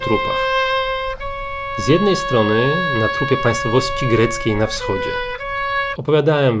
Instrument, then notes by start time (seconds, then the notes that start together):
oboe
0.00 C5
1.19 C#5
4.80 B4
5.39 C#5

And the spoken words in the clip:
trupach. Z jednej strony na trupie państwowości greckiej na wschodzie. Opowiadałem